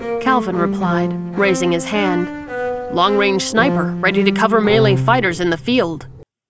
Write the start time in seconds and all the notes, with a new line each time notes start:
0.00 A#3
0.25 A3
0.55 G3
0.83 F3
1.39 C4
1.92 D4
2.47 B3
3.01 C4
3.57 F3
4.10 G3
4.67 C3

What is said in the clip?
Calvin replied, raising his hand. Long range sniper, ready to cover melee fighters in the field.